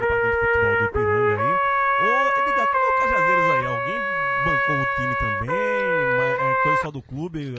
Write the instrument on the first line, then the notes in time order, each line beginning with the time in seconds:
trumpet
0.00 A#4
0.94 G#4
1.37 C#5
2.73 C5
3.61 C#5
5.48 B4
6.37 C5